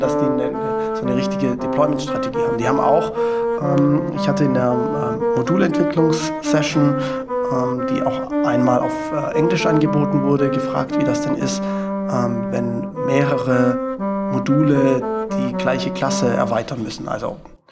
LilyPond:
\new Staff \with { instrumentName = "bassoon" } { \time 4/4 \tempo 4 = 116 d4 a4 g4 c4 | c'8 ais8 a4 ais4 f4 | g4 a4 ais8 c'8 d'8 ais8 | dis'8 d'8 c'4 b4 c'4 |
d'4 dis'4 ais8 a8 g4 | c'4 d'4 g2~ | g4 b4 c'4 g4 | c'8 b8 a8 g8 fis4 g4 | }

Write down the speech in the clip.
dass die eine, so eine richtige Deployment-Strategie haben. Die haben auch, ähm, ich hatte in der ähm, Modulentwicklungssession, ähm, die auch einmal auf äh, Englisch angeboten wurde, gefragt, wie das denn ist, ähm, wenn mehrere Module die gleiche Klasse erweitern müssen. Also